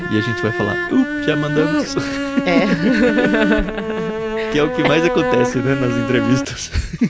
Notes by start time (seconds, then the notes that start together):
0.00 F4
0.91 D4
1.85 C#4
2.77 D4
3.63 A3
4.59 B3
5.53 C#4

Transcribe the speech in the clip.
E a gente vai falar, up, já mandamos. É. que é o que mais acontece, né, nas entrevistas.